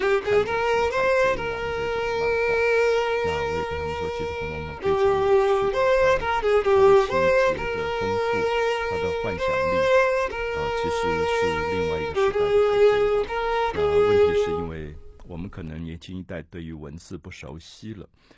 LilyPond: \new Staff \with { instrumentName = "violin" } { \time 4/4 \tempo 4 = 131 g'8 gis'8 ais'4 c''4 ais'4~ | ais'1~ | ais'2~ ais'8 g'4.~ | g'8 c''4 ais'8 gis'8 g'4 c''8~ |
c''8 ais'2.~ ais'8~ | ais'8 c''2 ais'4.~ | ais'2~ ais'8 g'8 gis'4~ | gis'4 ais'4 gis'2 | }